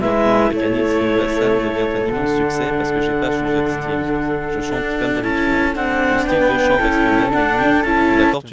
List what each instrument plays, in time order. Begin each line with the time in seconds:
0.00 cello G#3, viola E4, flute B4, clarinet E5
0.51 cello A3, flute A4, clarinet C#5
2.09 cello D3, viola D4, clarinet F#5
4.72 cello D4
5.22 cello C#4, viola E4, clarinet A5
5.73 cello C4, viola D4, clarinet F#5
6.25 cello B3, flute B4, clarinet G5
6.77 cello C#4, viola E4, flute A4
7.29 viola D4, cello D4, clarinet F#5
7.57 clarinet G5
7.82 cello C#4, viola E4, clarinet A5